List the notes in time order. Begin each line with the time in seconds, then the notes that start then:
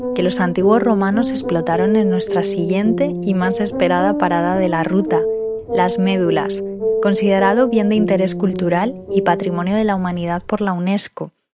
0.00 B3
0.59 G3
1.12 C4
1.43 B3
1.72 A3
2.26 G3
2.84 F3
3.41 A#3
3.71 C4
3.96 D4
4.54 D#4
5.06 A3
5.68 A#3
6.23 G3
6.79 A3
7.37 A#3
7.95 F3
8.50 F#3
9.08 G3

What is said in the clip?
que los antiguos romanos explotaron en nuestra siguiente y más esperada parada de la ruta, las médulas, considerado bien de interés cultural y patrimonio de la humanidad por la UNESCO.